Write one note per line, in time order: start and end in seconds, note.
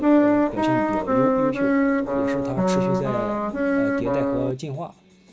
0.00 0.50 D4
0.55 1.05 D#4
1.05 1.53 C4
1.53 2.02 C#4
2.05 2.54 C#3
2.55 3.03 F#3
3.03 3.52 G#3
3.52 4.02 C#4
4.03 4.51 C#3